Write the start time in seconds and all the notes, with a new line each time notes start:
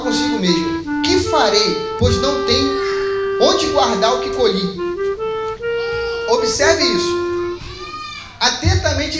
0.00 D4
0.43 E4
0.83 D4
1.22 A4
2.04 G4
4.75 F4
4.95 G4
5.16 A4
5.59 A#4
6.34 A4
6.59 G4
6.77 F4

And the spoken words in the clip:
consigo mesmo: que farei, pois não tenho onde guardar o que colhi? Observe isso. Atentamente